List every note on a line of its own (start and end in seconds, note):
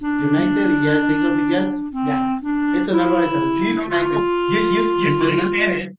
0.00 1.92 D4
1.92 2.40 C4
2.41 2.89 D4
2.89 3.86 E4
3.87 5.80 F4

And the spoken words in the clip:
United y ya se hizo oficial, ya. Edson Álvarez al Sí, no, no, no. Y, y es, y es, Podría ser, ¿eh?